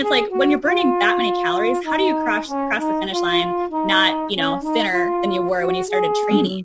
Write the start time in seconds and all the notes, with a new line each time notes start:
0.00 G#4
0.28 F#4
0.62 F4
1.82 D#4
2.45 C#4
2.76 D#4
3.08 F4
3.68 D#4
4.33 C#4
4.62 D#4
4.89 F4
5.57 F#4
5.87 G#4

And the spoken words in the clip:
it's like, when you're burning that many calories, how do you cross, cross the finish line not, you know, thinner than you were when you started training?